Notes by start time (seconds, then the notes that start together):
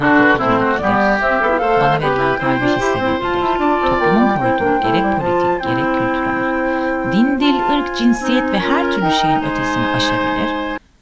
0.00 D3 D4 F#4 A4
0.18 B4
0.38 A3 C4 E4 C5
0.60 F#4
0.77 G3 B3 G4 D5
1.20 C4 E5
1.40 B3 A4
1.49 E4
1.57 A3 A4 C5 F5
2.00 B3 G4 B4 G5
2.17 E4
2.38 C4 E4 C5
2.59 D4 F4
2.78 E4 G4
2.98 C4 E4
3.18 F4 A5
3.40 E4
3.58 D4 D5
3.81 C4
3.99 A#3 G5
4.18 G3
4.39 C4 E4 C5
4.59 A#3 D4
4.80 A3 E4
5.02 G3
5.19 F3 F4 A5
5.58 C4 E4 G5
7.37 F4 A5
7.78 G#5
8.19 C4 D#4
8.59 C#4 F4 A#4
9.01 D#4 G5
9.40 G#3 C5 G#5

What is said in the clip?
aklı kullanabilir. Bana verilen kalbi hissedebilir. Toplumun koyduğu gerek politik gerek kültürel, din, dil, ırk, cinsiyet ve her türlü şeyin ötesini aşabilir.